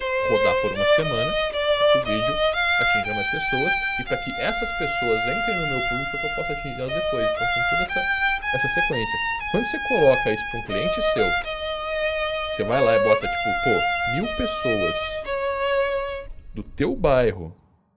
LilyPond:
\new Staff \with { instrumentName = "violin" } { \time 4/4 \tempo 4 = 118 c''4. d''8 dis''4 d''4 | dis''4 f''4 g''2 | f''1~ | f''4. dis''4 f''4 g''8~ |
g''8 gis''4 ais''4 gis''4.~ | gis''4 dis''4 f''8 dis''4.~ | dis''4 cis''4 f''2 | dis''2 cis''2 | }